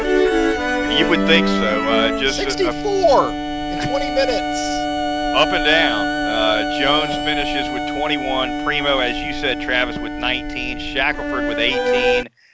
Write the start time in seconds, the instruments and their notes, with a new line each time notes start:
0.00 cello D4, viola F#4, violin A4 F#5
0.28 cello C#4, viola E4
0.56 cello B3, viola D4, violin B4
0.86 cello A3
1.12 cello G3, violin E5
1.68 cello A3, viola C#4, violin A4
2.24 cello D3, viola D4, violin F#5
11.14 cello D4
11.69 cello B3, violin B4 G5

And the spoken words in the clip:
that? You would think so. Uh, just 64 a, a, in 20 minutes up and down. Uh, Jones yeah. finishes with 21. Primo, as you said, Travis with 19. Shackelford with 18.